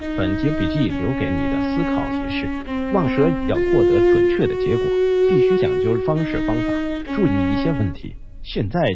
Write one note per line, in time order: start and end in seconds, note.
0.00 0.88 D#4
0.88 2.65 C#4
2.66 3.54 C4
3.54 4.41 F4
4.41 6.15 F#4
6.15 7.03 D#4
7.05 7.94 C#4